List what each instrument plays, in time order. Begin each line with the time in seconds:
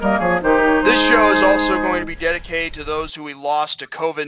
0.00 bassoon G3, clarinet A#3, oboe A#4, flute D#5
0.19 bassoon F3, oboe G#4, flute C#5
0.41 bassoon D#3, clarinet D#4, oboe G4, flute C5
0.64 flute C#5
0.81 bassoon G#3, oboe G#4, flute C5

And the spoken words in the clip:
This show is also going to be dedicated to those who we lost to COVID